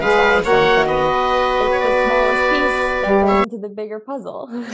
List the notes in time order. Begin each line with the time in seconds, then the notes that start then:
0.00 G#3 G#4 B4 F5
0.43 A#3 F#4 C#5 F#5
0.87 B3 B4 D#5
1.70 C#5
1.80 D5
3.04 G3 G4
3.26 C#5 E5